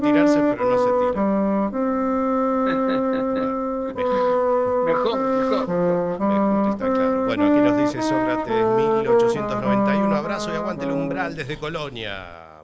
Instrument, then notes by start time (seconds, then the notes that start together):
bassoon
0.00 D4
0.57 B3
1.14 G3
1.71 C4
3.94 B3
5.10 C4
5.67 F3
6.18 G3
6.80 C4
7.35 D4
7.96 D#4
8.47 A3
9.05 A#3
9.33 G#3
9.63 G3
10.21 G#3
10.74 C#3